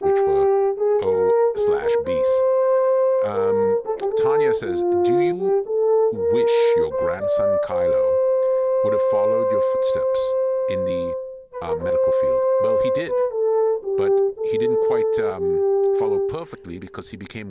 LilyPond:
\new Staff \with { instrumentName = "horn" } { \time 4/4 \tempo 4 = 117 g'4. gis'8 ais'4 gis'8 ais'8 | c''2~ c''8 ais'4 a'16 g'16 | a'4 f'4. g'8 a'4 | ais'4. c''8 d''4 c''4~ |
c''1~ | c''2~ c''8 b'16 ais'16 c''4~ | c''4. b'8 a'4 g'4 | a'2 g'2 | }